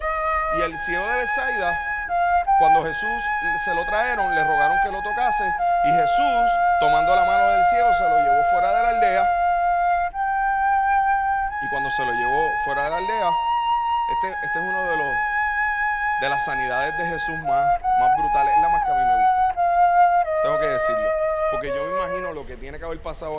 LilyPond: \new Staff \with { instrumentName = "flute" } { \time 4/4 \tempo 4 = 86 dis''4 gis''2 f''8 g''8 | gis''2 g''4 gis''4 | f''1~ | f''2~ f''8 g''4.~ |
g''8 gis''2 ais''4.~ | ais''8 gis''2.~ gis''8~ | gis''4 f''8 fis''8 gis''4 fis''4 | f''4 dis''2 cis''4 | }